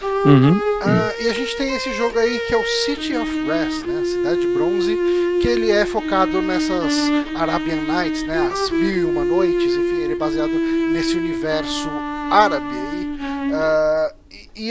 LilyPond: \new Staff \with { instrumentName = "viola" } { \time 4/4 \tempo 4 = 141 g'4 gis'4 ais'2 | c''4 ais'2 dis'4~ | dis'4 f'2.~ | f'2 dis'2 |
d'4 dis'2~ dis'8 f'8 | g'8 e'8 f'2. | e'2. d'4~ | d'2. cis'4 | }